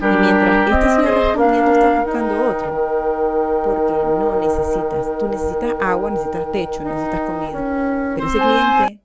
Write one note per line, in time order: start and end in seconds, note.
0.00 0.68 G3
0.00 0.67 D4
0.00 1.03 G4
0.00 0.69 A#4
0.67 1.01 C4
0.67 1.36 C4
0.67 1.37 D#5
1.03 1.37 G#4
1.03 1.37 C5
1.36 2.04 A#3
1.36 2.05 D4
1.36 8.18 A#4
1.36 2.04 F5
2.04 8.87 D#4
2.04 2.71 D#4
2.04 8.34 G5
2.71 6.81 D#3
6.83 7.51 D#4
7.52 8.19 C#4
8.18 8.88 C4
8.18 8.86 C5
8.38 8.88 G#5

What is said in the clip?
y mientras este señor respondía, tú estás buscando otro. porque no necesitas. Tú necesitas agua, necesitas techo, necesitas comida. Pero ese cliente,